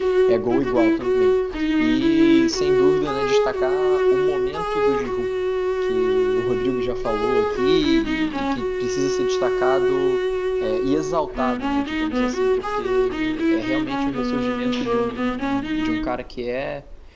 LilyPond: \new Staff \with { instrumentName = "viola" } { \time 4/4 \tempo 4 = 119 fis'4 e'16 fis'16 e'8 fis'4 dis'4 | e'4 fis'4 gis'4 fis'4~ | fis'4 gis'4 fis'2~ | fis'2 gis'4 fis'8 e'8 |
dis'8 cis'8 fis'2.~ | fis'2~ fis'8 b8 cis'8 dis'8 | b8 fis'8 gis'8 fis'8 dis'8 e'8 dis'8 cis'8 | b4. ais8 b8 cis'8 dis'4 | }